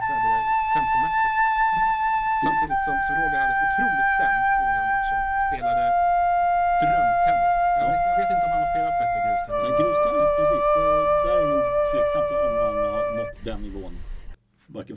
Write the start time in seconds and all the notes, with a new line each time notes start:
0.00 A5
2.68 G5
5.60 F5
9.48 D5